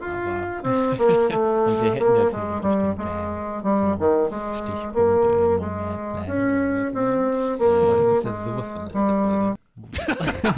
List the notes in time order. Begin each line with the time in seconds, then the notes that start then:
0.00 F4
0.63 C4
0.98 A#3
1.30 A3
1.99 A#3
2.31 G#3
2.61 G3
2.98 G#3
3.63 G3
3.99 D#3
4.29 G#3
4.93 A#3
5.59 G#3
6.26 C#4
6.93 C4
7.58 A#3
8.22 G#3
8.93 G3